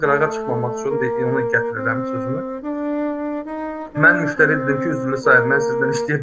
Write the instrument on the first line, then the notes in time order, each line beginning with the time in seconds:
bassoon
0.02 A3
0.88 A#3
1.74 C4
2.62 D4
3.45 D#4
3.93 D4
4.36 C4
5.23 A#3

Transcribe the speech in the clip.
qırağa çıxmamaq üçün də onu gətirirəm sözümü. Mən müştəri dedim ki, üzrlü sayın, mən sizdən işləyə